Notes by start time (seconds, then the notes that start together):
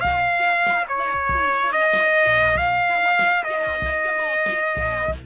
0.00 F5
0.88 C#5
1.72 D#5
2.57 F5
3.43 D#5